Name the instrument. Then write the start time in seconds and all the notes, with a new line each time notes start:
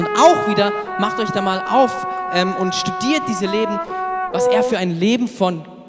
trombone
0.00 G#4
0.86 F#4
3.44 E4
3.88 F#4
4.31 B3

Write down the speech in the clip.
Und auch wieder, macht euch da mal auf ähm, und studiert diese Leben, was er für ein Leben von